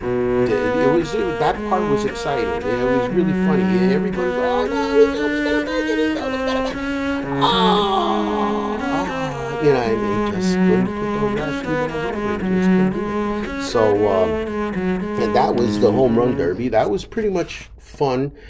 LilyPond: \new Staff \with { instrumentName = "cello" } { \time 4/4 \tempo 4 = 116 b,4 b4 ais4 gis4 | ais4 b4 fis2 | b4 cis'4 d'4 dis'4 | c'4 cis'4 cis8 fis8 gis4~ |
gis4 cis'8 c'8 ais4 gis4 | fis4 gis4 cis'8 b8 ais8 gis8 | fis4 gis4 cis'8 b8 a4 | gis8 fis8 gis4 gis,4 cis4 | }